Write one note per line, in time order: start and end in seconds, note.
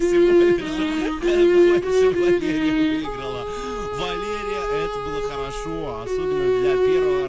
0.00 0.59 F4
0.59 1.20 D#4
1.21 1.82 F4
1.82 2.13 F#4
2.13 2.40 F4
2.40 3.01 D#4
3.03 6.06 G#4
6.06 7.27 F#4